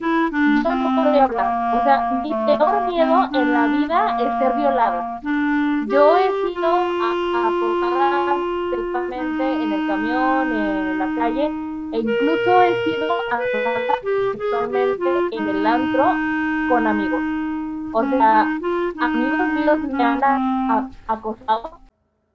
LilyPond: \new Staff \with { instrumentName = "clarinet" } { \time 4/4 \tempo 4 = 92 e'8 d'8 c'4 ais4. a8 | ais8 c'8 d'4 ais2 | d'4 g'4 f'2~ | f'2 dis'2~ |
dis'2~ dis'8 ais'4.~ | ais'8 b'4 g'8 gis'8 g'8 f'8 dis'8~ | dis'2.~ dis'8 cis'8 | dis'8 f'8 dis'4. cis'8 c'4 | }